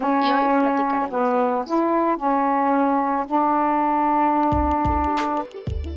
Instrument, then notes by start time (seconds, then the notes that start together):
saxophone
0.00 C#4
1.10 B3
1.66 E4
2.17 C#4
3.26 D4